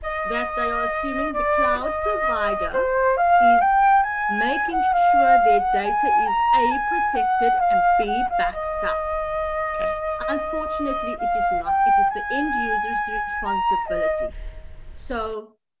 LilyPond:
\new Staff \with { instrumentName = "flute" } { \time 4/4 \tempo 4 = 134 dis''2. d''4 | dis''2 c''4 f''4 | g''4 gis''4. fis''8 f''4~ | f''8 fis''8 gis''4 ais''4 gis''4 |
fis''4 f''4 fis''8 f''8 dis''4~ | dis''1~ | dis''4 f''4 g''4 gis''4~ | gis''2 ais''4 dis''4 | }